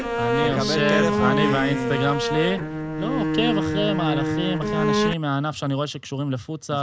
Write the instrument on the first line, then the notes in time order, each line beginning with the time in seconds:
cello
0.00 A#3
0.55 G#3
1.56 A#3
2.59 D#3
4.61 G#3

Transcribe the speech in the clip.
אני מקבל יושב, טלפון אני מ- והאינסטגרם שלי, לא עוקב אחרי מהלכים, אחרי אנשים מהענף שאני רואה שקשורים לפוטסל.